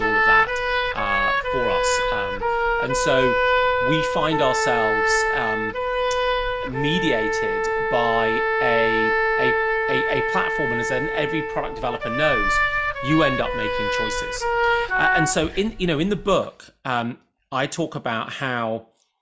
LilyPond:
\new Staff \with { instrumentName = "oboe" } { \time 4/4 \tempo 4 = 125 a'4 b'4 cis''4 b'4~ | b'4 ais'4 b'2~ | b'4 a'2. | b'2 a'2~ |
a'1~ | a'1~ | a'4 d''2 cis''4 | b'2 ais'4 fis'4 | }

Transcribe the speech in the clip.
all of that uh, for us. Um, and so we find ourselves um, mediated by a, a, a, a, platform. And as every product developer knows, you end up making choices. Uh, and so in, you know, in the book, um, I talk about how